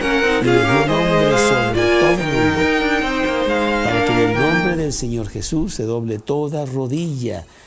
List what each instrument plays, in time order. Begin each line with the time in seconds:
0.00 cello A#3, viola C#4, violin A#4 F#5
0.22 cello C4, viola D#4
0.43 cello C#4, viola F4, violin G#4 F5
0.64 viola G4, violin A#4
0.85 cello G#3, viola G#4, violin C5 D#5
1.30 violin F5
1.73 cello A#3, viola F4, violin D5 G#5
2.17 cello D#3, viola D#4, violin A#4 G5
2.60 cello D#4
2.82 cello D4
3.02 cello C4, violin C5
3.25 cello A#3
3.45 cello G#3, violin F5
3.89 cello A#3, viola D4, violin A#4
4.33 cello D#3, viola A#3, violin G5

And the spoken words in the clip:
y le dio nombre sobre todo nombre, para que en el nombre del Señor Jesús se doble toda rodilla